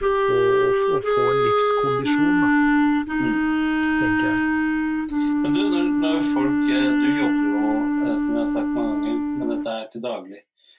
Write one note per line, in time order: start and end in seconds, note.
0.00 1.02 G4
1.02 2.03 G#4
2.03 3.05 D4
3.06 5.07 D#4
5.07 9.65 D4